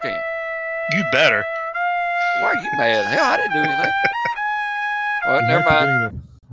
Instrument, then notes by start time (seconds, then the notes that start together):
trumpet
0.00 E5
1.74 F5
2.62 G#5
3.49 G5
4.13 A#5
4.35 G#5
5.21 F5